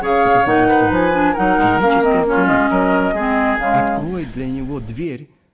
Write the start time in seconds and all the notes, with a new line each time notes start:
0.00 C#3 G#4 C#5 F5
0.45 D#3 D#4 F#5
0.68 B4
0.90 F3 G#5
1.12 D4
1.33 F#3 D#4 A#4 F#5
1.57 G#3
1.81 A#3 C#4 F5
2.02 C4 D#5
2.26 C#4 F4 C#5
2.46 G#3 D#5
2.69 F#3 A#4
3.13 G#3 C4 G#4
3.58 C#3 G#3 F5